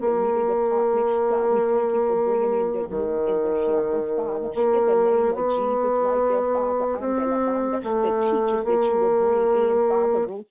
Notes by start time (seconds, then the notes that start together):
0.00 A#3
2.90 D#3
4.54 A#3
5.34 B3
7.00 C4
7.83 A3
8.64 A#3